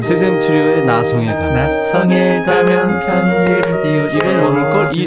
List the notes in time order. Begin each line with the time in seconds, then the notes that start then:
0.00 D#3 A#3 G4 D#5
1.25 D#4 A#4 G5
1.68 C#4
2.05 C4 G#4 G#5
2.44 G#3 G#4 C5
2.87 C#4 C#5 F5
3.09 C4
3.28 A#3 A#4
3.46 G#3
3.71 F#3 D#5
4.13 G#3 G#4 C5
4.48 C#4 C#5
4.54 F5